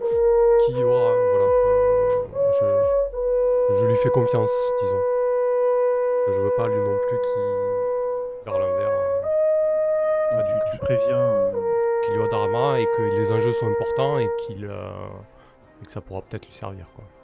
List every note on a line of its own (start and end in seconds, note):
0.00 0.72 A#4
0.72 2.26 B4
2.32 3.09 C#5
3.12 8.48 B4
8.48 9.23 C#5
9.23 10.77 D#5
10.78 11.53 C#5
11.53 14.60 A#4